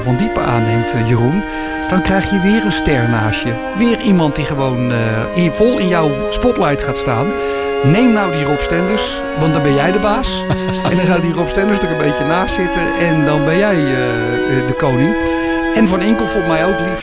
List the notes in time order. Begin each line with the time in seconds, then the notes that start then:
0.00 D4 F4 A#4 F5
1.16 D#4 G5
2.87 D4
3.43 C4 C5
4.00 A#3
4.55 G#3 D#5
5.68 G#4
6.81 C#4 C#5 F5
8.54 B3
9.06 A#3 C#4 F#5
9.66 G#3
10.23 F#3 F#4 A#5
11.35 B3 D#5 G#5
12.48 C#4 E4 C#5
13.62 D#4 F#4 F#5
14.19 B4
14.73 E4 G#5
15.85 A3 C#5 G5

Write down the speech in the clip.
van Diepen aanneemt, eh, Jeroen. Dan krijg je weer een ster naast je. Weer iemand die gewoon eh, in, vol in jouw spotlight gaat staan. Neem nou die Rob Stenders, want dan ben jij de baas. en dan gaat die Rob Stenders er een beetje naast zitten. En dan ben jij eh, eh, de koning. En Van Enkel vond mij ook lief,